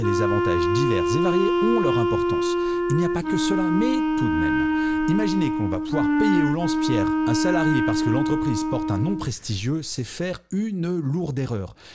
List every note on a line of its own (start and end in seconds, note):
0.00 3.20 F4
3.21 5.88 D#4
5.88 6.56 D4
6.56 9.26 D#4